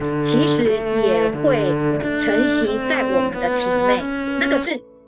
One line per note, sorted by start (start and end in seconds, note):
0.00 0.65 D3
0.68 1.33 A3
1.33 2.00 D3
2.03 2.66 D4
2.66 3.32 C4
3.33 3.99 B3
3.99 4.65 C#4